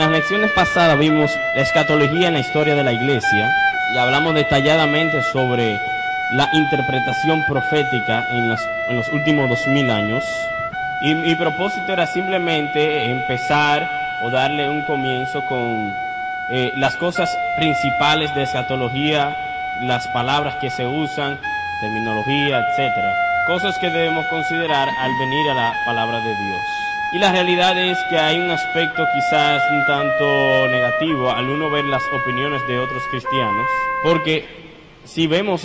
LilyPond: \new Staff \with { instrumentName = "trumpet" } { \time 4/4 \tempo 4 = 56 d''4 e''4 fis''4 g''8 fis''8 | e''4 fis''4 g''4 fis''4 | e''2 fis''2~ | fis''1 |
f''4 fis''2. | gis''4 f''4 fis''4 ais''4 | gis''2 fis''4 f''4 | dis''4 cis''2 c''4 | }